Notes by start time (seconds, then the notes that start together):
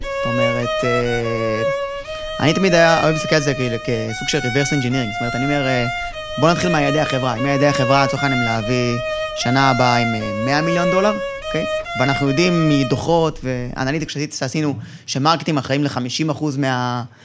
0.02 C#5
0.62 D#5
0.82 E5
1.04 F#5
1.22 C#5
2.04 D#5
4.08 F#5
4.91 F5
6.12 D#5
7.36 C#5
8.15 F5
8.59 D#5
9.40 F5
10.20 C#5
11.41 D#5
11.85 F5
12.25 D#5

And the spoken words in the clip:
זאת אומרת, אה, אני תמיד היה אוהב להסתכל על זה כסוג של reverse engineering. זאת אומרת, אני אומר, אה, בואו נתחיל מהיעדי החברה. אם יעדי החברה, לצורך העניין, הם להביא שנה הבאה עם 100 מיליון דולר, אוקיי? ואנחנו יודעים מדוחות ואנליטיקה שעשינו, שמרקטים אחראים ל-50% מה...